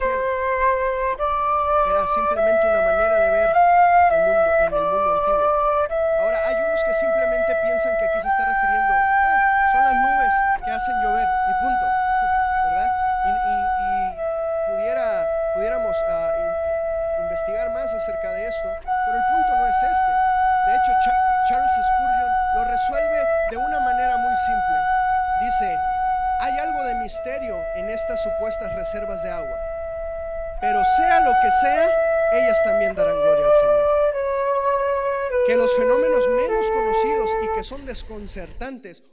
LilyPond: \new Staff \with { instrumentName = "flute" } { \time 4/4 \tempo 4 = 51 c''4 d''4 e''4 f''8 e''8 | d''4 e''2 g''4~ | g''4 fis''2. | e''1 |
fis''2.~ fis''8 e''8 | fis''2. e''4~ | e''2 fis''4 e''4 | d''4 cis''4 b'4 a'4 | }